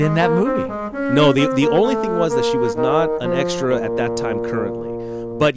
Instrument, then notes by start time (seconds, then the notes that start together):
bassoon
0.00 G#3
0.19 A#3
0.45 C4
0.68 G#3
0.92 C#4
1.37 C4
1.60 A#3
1.82 A3
2.28 A#3
2.74 D#3
3.22 F3
3.67 A#2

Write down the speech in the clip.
in that movie. No, the the only thing was that she was not an extra at that time currently. But